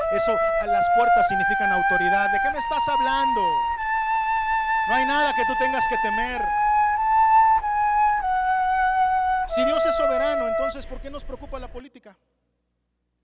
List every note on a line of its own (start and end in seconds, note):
0.00 0.63 E5
0.65 1.27 F5
1.27 2.53 G5
2.55 3.76 A#5
3.76 6.29 A5
6.34 6.96 G#5
6.96 7.59 A5
7.61 8.20 G#5
8.20 9.47 F#5
9.49 10.75 E5